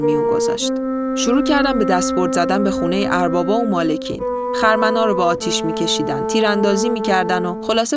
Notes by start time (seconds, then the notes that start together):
0.00 A#3
0.58 C4
4.17 B3
5.38 A3